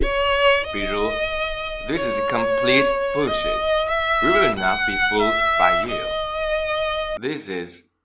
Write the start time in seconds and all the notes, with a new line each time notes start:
0.02 C#5
0.64 D#5
1.96 C#5
3.26 D#5
3.88 E5
4.56 F#5
5.18 E5
5.88 D#5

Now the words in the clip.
比如，This is complete bullshit. We will not be fooled by you. This is